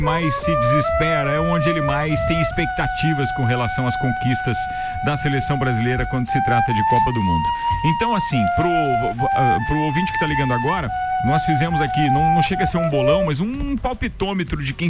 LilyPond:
\new Staff \with { instrumentName = "flute" } { \time 4/4 \tempo 4 = 144 b'8 cis''8 d''4 e''4 d''4~ | d''4 e''4 fis''2~ | fis''1~ | fis''2. g''4 |
a''4 ais''2. | f''2 g''4 a''4~ | a''2 fis''2 | g''8 fis''8 g''4 fis''8 e''8 d''4 | }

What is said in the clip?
mais se desespera, é onde ele mais tem expectativas com relação às conquistas da seleção brasileira quando se trata de Copa do Mundo. Então, assim, pro, pro ouvinte que tá ligando agora, nós fizemos aqui, não, não chega a ser um bolão, mas um palpitômetro de quem